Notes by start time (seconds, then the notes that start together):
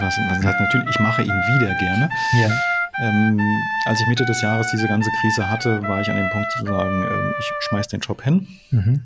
0.00 G5
0.45 F5
0.84 E5
1.27 F5
1.68 G5
2.09 A5
2.48 F5
2.93 G5
3.37 A5
4.15 F#5
4.77 G5
5.00 A5
5.39 G5
5.59 F#5
5.82 E5
6.66 D5